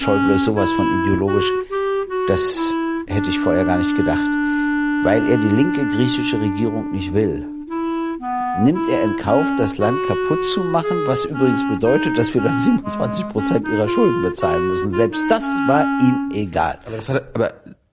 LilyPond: \new Staff \with { instrumentName = "clarinet" } { \time 4/4 \tempo 4 = 117 cis'4 e'4. fis'8. g'8. | fis'4 e'4 d'2~ | d'1~ | d'2. e'4 |
b4 e'4 cis'4 fis'4~ | fis'4 gis'4 cis'4 dis'4 | cis'4 gis4 cis'8 dis'8 f'4 | fis'4 f'8 dis'8 cis'2 | }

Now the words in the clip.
Schäuble ist sowas von ideologisch, das hätte ich vorher gar nicht gedacht. Weil er die linke griechische Regierung nicht will, nimmt er in Kauf, das Land kaputt zu machen, was übrigens bedeutet, dass wir dann 27 Prozent ihrer Schulden bezahlen müssen. Selbst das war ihm egal. Aber, hat, aber